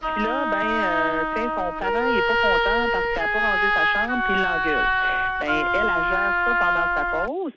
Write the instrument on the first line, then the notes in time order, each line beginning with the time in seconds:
oboe
0.01 D#4
1.82 A#4
3.18 G#4
4.08 F#4
5.46 F4